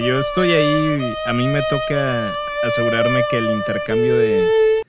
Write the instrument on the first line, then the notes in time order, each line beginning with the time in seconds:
violin
0.00 D5
0.99 D#5
1.94 D5
3.88 A4